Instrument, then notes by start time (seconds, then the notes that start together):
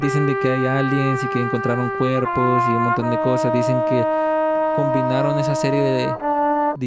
trombone
0.00 G4
2.24 F4
3.00 D#4
6.19 D4